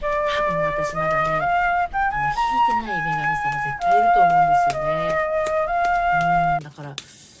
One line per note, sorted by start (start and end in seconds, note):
0.01 0.93 D5
0.93 1.40 D#5
1.40 1.87 F5
1.92 2.10 G5
2.10 2.34 G#5
2.35 2.82 A#5
2.85 3.79 G#5
3.79 4.72 F5
4.72 5.66 D#5
5.66 6.59 F5